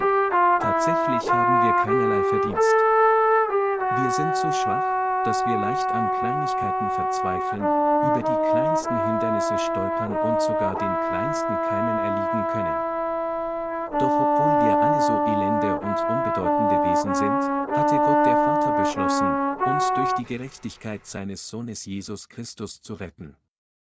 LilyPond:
\new Staff \with { instrumentName = "trombone" } { \time 4/4 \tempo 4 = 95 g'8 f'8 e'4 f'4 g'4 | a'4. g'8 fis'2~ | fis'1 | d'4 dis'4 e'2 |
dis'4 e'2.~ | e'2 d'2~ | d'4 e'4 d'4 cis'4 | d'2 cis'4 fis'4 | }